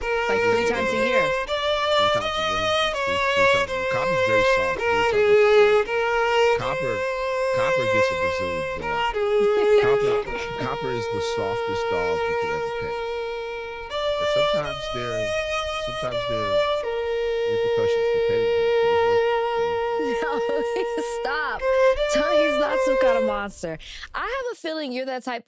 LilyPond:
\new Staff \with { instrumentName = "violin" } { \time 4/4 \tempo 4 = 82 ais'4 c''4 d''4 dis''4 | cis''4 c''4. ais'8 gis'4 | ais'4 c''2. | ais'8 gis'4. ais'2~ |
ais'2. d''4 | dis''2 d''4 ais'4~ | ais'1~ | ais'4. c''8 d''4 c''4 | }